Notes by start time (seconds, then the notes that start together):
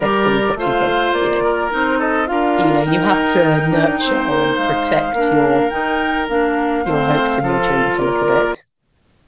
0.00 G3 G4 A#4 D5
0.54 A3 F4 C5 F5
1.12 A#3 D5
1.43 A#4
1.71 C4 D#4 C5
1.98 A4 D#5
2.26 D4 F4 A#4 F5
2.84 D#4 G5
3.70 D4
3.99 C4 C5
4.29 A#3
4.55 G#3 F5
5.12 A#3 D4 A#4
5.69 D#3 D#4 G5
6.28 A#3 D4 F5
6.85 A3 C4 C5
7.41 F3 F4 A4
7.97 A#3 A#4 D5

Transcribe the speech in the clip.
Don't be silly. You've got two kids. You know, you know, you have to nurture and protect your your hopes and your dreams a little bit,